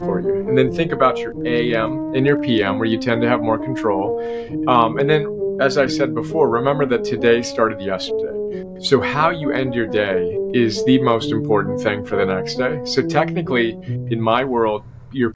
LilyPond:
\new Staff \with { instrumentName = "tuba" } { \time 4/4 \tempo 4 = 134 f8 g8 a8 f8 ais4 dis4 | dis'4 d'4 c'4 d'4 | dis'4 ais4 dis4 gis4 | g4 dis4 gis8 ais8 c'8 gis8 |
cis'2 a8 gis8 fis4 | b8 cis'8 d'8 cis'8 b8 a8 g4 | a4 d4 b4 ais4 | b4 e4 fis4 b,4 | }